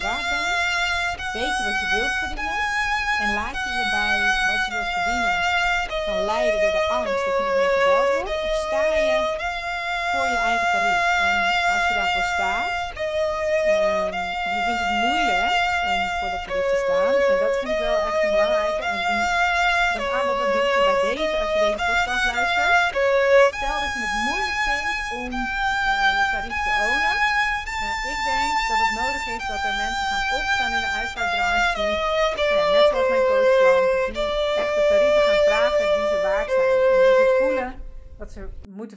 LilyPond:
\new Staff \with { instrumentName = "violin" } { \time 4/4 \tempo 4 = 51 f''4 fis''4 gis''4 fis''4 | f''4 dis''4 cis''4 dis''4 | f''2. dis''4 | f''2 cis''4 dis''4 |
f''4 cis''4 dis''8 f''16 fis''16 f''8 cis''8 | gis''4. g''4 gis''4 a''8~ | a''4 g''4. f''8 dis''8 d''8 | c''4 d''2 c''4 | }